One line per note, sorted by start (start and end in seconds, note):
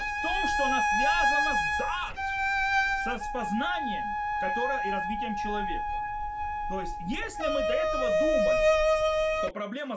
0.00 2.11 G#5
2.15 3.19 G5
3.19 7.40 G#5
7.40 9.50 D#5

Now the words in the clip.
в том, что она связана с дат, со спознанием, которое и развитием человека. То есть, если мы до этого думали, что проблема